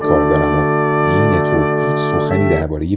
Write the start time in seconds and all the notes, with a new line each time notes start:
0.00 D3 A3 F#4 D5
2.30 G4 E5